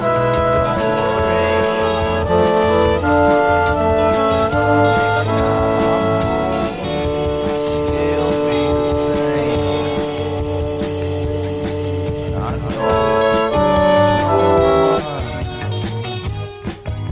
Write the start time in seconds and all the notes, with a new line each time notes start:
0.00 G#3 E4 B4 E5
0.75 A3 A4 C#5
2.24 F3 A3 D5
2.67 E3
3.00 D3 D4 F5
3.75 A3 E5
4.12 C#4
4.49 D3 D4 F5
5.23 A2 C#4 E5
6.72 D3 F#4 D5
12.75 A3 E4 C#5
13.49 F#3 D4 D5
14.24 E3 G4 E5
14.61 C#4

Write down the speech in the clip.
don't worry. Next time I'm home, I'll still be the same. And I know it's no fun